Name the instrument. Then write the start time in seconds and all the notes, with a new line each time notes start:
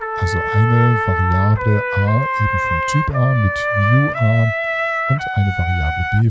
trumpet
0.00 A4
1.56 B4
2.06 C5
3.13 D5
4.14 E5
5.18 F#5